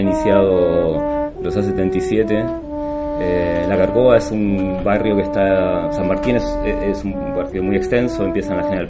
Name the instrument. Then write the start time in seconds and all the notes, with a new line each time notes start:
horn
0.03 D#4
0.45 C#4
0.88 D4
1.35 F#4
2.19 E4
2.61 D4
4.43 C#4
4.85 D4
7.06 C#4
7.49 F#4
7.96 E4
8.39 D4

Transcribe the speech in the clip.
iniciado los A77. Eh, la Carcova es un barrio que está. San Martín es, es un barrio muy extenso, empieza en la General